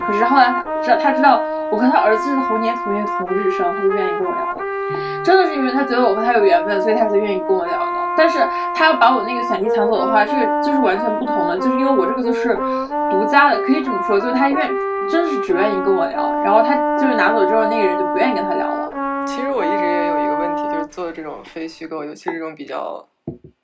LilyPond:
\new Staff \with { instrumentName = "trombone" } { \time 4/4 \tempo 4 = 92 f'4 dis'2 f'4~ | f'4 g'4 gis'8 f'8 g'4~ | g'4.~ g'16 dis'2 f'16~ | f'2~ f'8. ais8 c'8 d'16~ |
d'8. dis'8 d'8 c'4 ais8 c'8 d'16~ | d'8. g'8 f'8 e'8 fis'16 g'4~ g'16 cis'16~ | cis'8. d'2.~ d'16~ | d'4 cis'4 d'2 | }